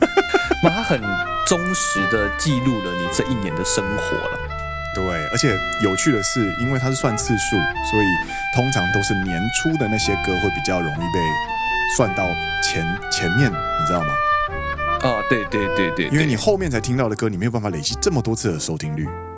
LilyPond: \new Staff \with { instrumentName = "oboe" } { \time 4/4 \tempo 4 = 120 f''4 g''4 f''8 dis''8 d''4~ | d''4 c''2 b'4~ | b'4 e''2.~ | e''2~ e''8 g''4 a''8~ |
a''8 g''2 fis''4 g''8~ | g''2 ais''4 a''4 | g''2 fis''4 e''4 | d''4 cis''8 d''8 cis''4 b'4 | }